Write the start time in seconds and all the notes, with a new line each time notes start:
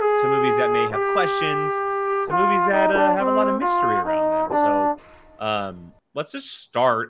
0.00 G#4
0.92 G4
2.30 F4
2.72 D#4
2.96 D4
3.18 C4
3.61 F4
4.05 D#4
4.52 D4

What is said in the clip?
to movies that may have questions, to movies that uh, have a lot of mystery around them. So um, let's just start.